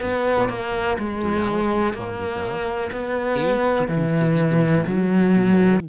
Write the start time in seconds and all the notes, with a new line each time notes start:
0.00 B3
0.49 A#3
0.98 G#3
1.94 A#3
2.91 B3
3.88 E3
4.87 F#3